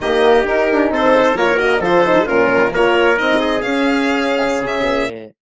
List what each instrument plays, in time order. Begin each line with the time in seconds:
0.00 bassoon D#3, horn A#3, trumpet G4, violin D#5
0.44 horn D#4, bassoon D#4, violin A#4
0.71 bassoon D4
0.91 bassoon C4, trumpet A4, violin C5
1.35 bassoon A#3, horn F4, trumpet A#4, violin C#5
1.57 horn F#4, violin D#5
1.80 bassoon F3, horn F4, trumpet A4, violin C5
2.04 horn D#4
2.25 bassoon A#2, horn C#4, trumpet F4, violin A#4
2.72 bassoon A#3, horn F4, trumpet A#4, violin C#5
3.16 bassoon C4, horn D#4, violin D#5
3.39 trumpet G#4
3.61 bassoon C#4, horn C#4, violin F5
4.57 bassoon C#3
4.66 violin E5